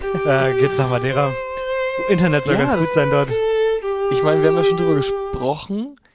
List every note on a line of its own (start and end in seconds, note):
0.01 1.08 G4
1.08 2.72 C5
2.72 3.27 B4
3.29 3.82 A4
3.82 5.45 G4